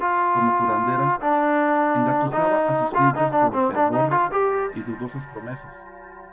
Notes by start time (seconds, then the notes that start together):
0.00 F4
1.20 D4
2.32 D#4
2.94 F4
3.15 D#4
3.31 D4
3.53 C4
3.75 D4
3.92 D#4
4.11 F4
4.31 G4